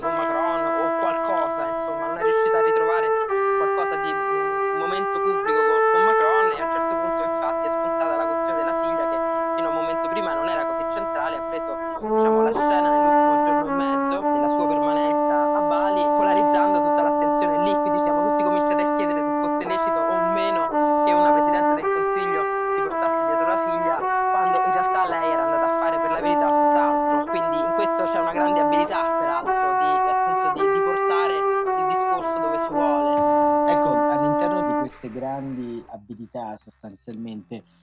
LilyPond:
\new Staff \with { instrumentName = "trombone" } { \time 4/4 \tempo 4 = 55 e'2 a'4 g'4~ | g'4 a'4 e'2~ | e'2. a8 d'8~ | d'8 cis'8 d'2.~ |
d'2 e'4 d'4 | g'4 e'4 fis'4 e'4 | d'4 e'4 d'8 e'8 fis'4 | g'4 fis'8 e'8 d'2 | }